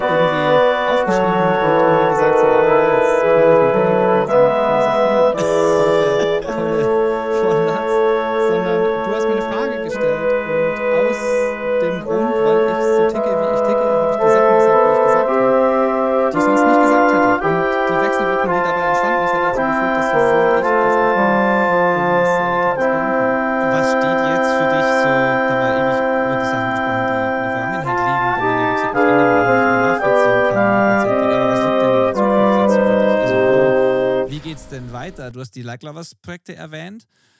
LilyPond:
<<
  \new Staff \with { instrumentName = "clarinet" } { \time 4/4 \tempo 4 = 56 d''4 cis''4 b'2 | e''4 d''4 cis''2~ | cis''4~ cis''16 b'2 cis''8.~ | cis''16 e''2. f''8.~ |
f''16 g''4 a''4 g''4 a''8.~ | a''4~ a''16 g''2~ g''8.~ | g''2 a''4 f''4 | g''8 f''8 dis''4 d''8 c''4. | }
  \new Staff \with { instrumentName = "horn" } { \time 4/4 b'4 a'2 gis'8 a'8 | b'4 gis'4 a'2~ | a'4~ a'16 b'2 a'8.~ | a'16 b'4 c''2 b'8.~ |
b'16 c''2.~ c''8.~ | c''1~ | c''2. b'8 c''8 | d''4. c''8 b'4 g'4 | }
  \new Staff \with { instrumentName = "trombone" } { \time 4/4 fis'2~ fis'8 e'4. | b4 e'2.~ | e'1~ | e'4~ e'16 a'4 g'4 f'8.~ |
f'16 g'4 f'4 e'4 f'8.~ | f'4~ f'16 e'2~ e'8.~ | e'2 f'8 g'8 gis'4 | g'2 f'8 dis'4. | }
  \new Staff \with { instrumentName = "bassoon" } { \time 4/4 b4 fis8 e8 dis4 e8 fis8 | gis4 e4 a2~ | a4~ a16 gis2 a8.~ | a16 gis4 a8 b8 c'4 d'8.~ |
d'16 e'4 f'4 c'8 ais8 a8 g16~ | g16 f4 c'2~ c'8.~ | c'2 f'8 dis'8 d'8 c'8 | b8 g8 c'4 g4 c4 | }
>>